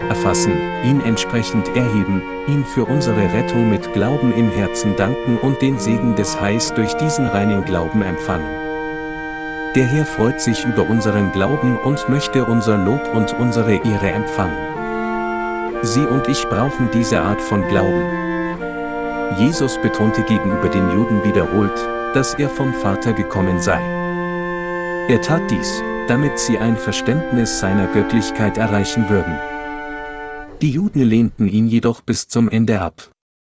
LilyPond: <<
  \new Staff \with { instrumentName = "clarinet" } { \time 4/4 \tempo 4 = 63 c''4 ais'2 c''4 | d''2 dis''4 f''4 | g''1~ | g''8 f''2 g''4 f''8~ |
f''8 g''2 a''4 f''8~ | f''8 g''4 f''8 g''2~ | g''8 a''2.~ a''8 | g''2 fis''2 | }
  \new Staff \with { instrumentName = "flute" } { \time 4/4 ais'8 a'8 ais'2 a'4 | ais'1~ | ais'2.~ ais'8 c''8~ | c''4. ais'2 a'8~ |
a'8 d''4 c''2 ais'8~ | ais'8 c''2 d''4 c''8~ | c''1~ | c''8. ais'16 a'2. | }
  \new Staff \with { instrumentName = "viola" } { \time 4/4 f'8. dis'16 cis'2 f'4~ | f'2 dis'4. d'8 | dis'1~ | dis'4. d'4 dis'4 f'8~ |
f'4. e'4 f'8 e'8 d'8~ | d'8 e'4 f'2 e'8~ | e'8 f'2.~ f'8~ | f'8 e'4. d'2 | }
  \new Staff \with { instrumentName = "double bass" } { \time 4/4 f4 fis2 f4 | ais4. gis8 g8 dis8 ais4 | dis2~ dis8 dis'8 d'8 c'8 | ais8 gis4 ais4 dis4 a8~ |
a8 ais4 c'4 f4 ais8~ | ais4. a4 ais4 c'8~ | c'8 f2 g8 a8 ais8 | c'4 cis'4 d'2 | }
>>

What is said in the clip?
erfassen, ihn entsprechend erheben, ihm für unsere Rettung mit Glauben im Herzen danken und den Segen des Heils durch diesen reinen Glauben empfangen. Der Herr freut sich über unseren Glauben und möchte unser Lob und unsere Ehre empfangen. Sie und ich brauchen diese Art von Glauben. Jesus betonte gegenüber den Juden wiederholt, dass er vom Vater gekommen sei. Er tat dies, damit sie ein Verständnis seiner Göttlichkeit erreichen würden. Die Juden lehnten ihn jedoch bis zum Ende ab.